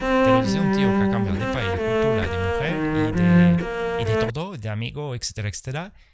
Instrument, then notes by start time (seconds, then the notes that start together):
cello
0.00 C4
0.44 G3
1.40 C4
1.59 A#3
1.77 A3
2.25 A#3
2.68 D#3
3.13 F3
3.61 A#3
4.06 A3